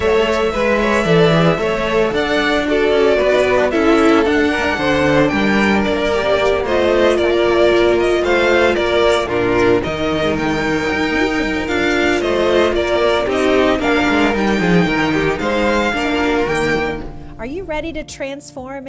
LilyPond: <<
  \new Staff \with { instrumentName = "violin" } { \time 4/4 \tempo 4 = 113 e''1 | fis''4 d''2 e''4 | fis''2 g''4 d''4~ | d''8 dis''4 d''4. dis''8 f''8~ |
f''8 d''4 ais'4 dis''4 g''8~ | g''2 f''4 dis''4 | d''4 dis''4 f''4 g''4~ | g''4 f''2 g''4 | }
  \new Staff \with { instrumentName = "violin" } { \time 4/4 cis''4 b'8 cis''8 d''4 cis''4 | d''4 a'4 b'4 a'4~ | a'8 ais'8 c''4 ais'2~ | ais'8 c''4 ais'2 c''8~ |
c''8 ais'4 f'4 ais'4.~ | ais'2. c''4 | ais'4 g'4 ais'4. gis'8 | ais'8 g'8 c''4 ais'2 | }
  \new Staff \with { instrumentName = "viola" } { \time 4/4 a'4 b'4 a'8 gis'8 a'4~ | a'4 fis'2 e'4 | d'2.~ d'8 g'8~ | g'8 f'2.~ f'8~ |
f'4. d'4 dis'4.~ | dis'2 f'2~ | f'4 dis'4 d'4 dis'4~ | dis'2 d'4 ais4 | }
  \new Staff \with { instrumentName = "cello" } { \time 4/4 a4 gis4 e4 a4 | d'4. cis'8 b4 cis'4 | d'4 d4 g4 ais4~ | ais8 a4 ais2 a8~ |
a8 ais4 ais,4 dis4.~ | dis8 dis'4. d'4 a4 | ais4 c'4 ais8 gis8 g8 f8 | dis4 gis4 ais4 dis4 | }
>>